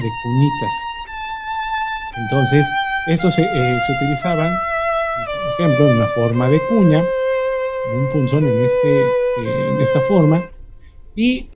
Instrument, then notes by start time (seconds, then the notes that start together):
violin
0.00 A#5
1.07 A5
2.12 G5
3.18 F5
4.21 E5
5.26 D5
6.33 C5
8.40 B4
9.44 C5